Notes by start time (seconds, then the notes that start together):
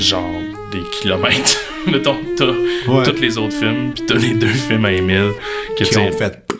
0.00 D#4
0.53 G#4
1.69 D#4
2.24 F4
2.82 F#4
3.11 E4
3.37 D4
3.98 E4
4.55 D4
4.82 F#4
5.10 B4
5.41 G#4
5.66 A4